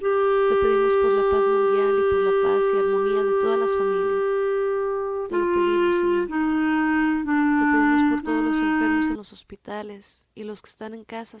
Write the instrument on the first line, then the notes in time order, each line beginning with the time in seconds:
clarinet
0.00 G4
5.30 F4
6.28 D#4
7.24 D4
8.22 D#4